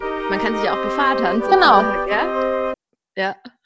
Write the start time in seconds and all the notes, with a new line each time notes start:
0.00 D#4 G4 A#4 D#5
0.68 C4 C5
1.39 B3 D5 G5
2.07 C4 C5 D#5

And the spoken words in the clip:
man kann sich ja auch bevatern. Genau. Ja? Ja.